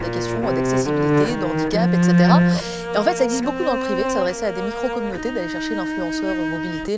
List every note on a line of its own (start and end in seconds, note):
0.00 0.42 A#2
0.42 0.85 C3
0.85 1.27 D3
1.29 1.71 D#3
1.72 2.58 F3
2.59 3.43 A#3
3.43 4.28 C4
4.28 5.14 A#3
5.15 6.86 D#4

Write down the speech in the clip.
des questions d'accessibilité, de handicap, etc. Et en fait, ça existe beaucoup dans le privé de s'adresser à des micro-communautés, d'aller chercher l'influenceur mobilité,